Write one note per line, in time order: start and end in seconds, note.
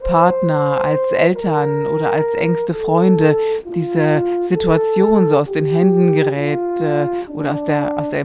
0.00 1.34 C5
1.34 2.71 A#4
2.71 3.62 A4
3.65 4.52 F4
4.52 5.43 A4
5.46 6.36 G4
6.36 7.26 F4
7.27 8.18 D4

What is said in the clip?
Partner, als Eltern oder als engste Freunde diese Situation so aus den Händen gerät äh, oder aus der aus der